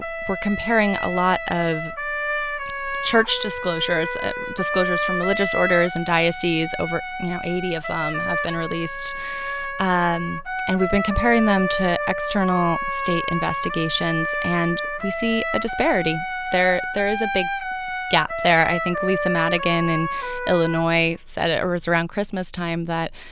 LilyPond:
\new Staff \with { instrumentName = "trumpet" } { \time 4/4 \tempo 4 = 92 e''2. d''4 | cis''4 b'2 d''4 | e''4 fis''2. | e''8 d''8 cis''2. |
fis''8 e''8 d''2 cis''4~ | cis''4 d''2 e''4 | fis''2 g''4 fis''4 | e''4 d''4 cis''4 b'4 | }